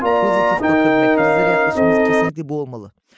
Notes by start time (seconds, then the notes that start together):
0.00 A#3 F4 D5 A#5
0.59 D#4 A#4 G5
1.16 C#4 F5
1.74 C4 A4 D#5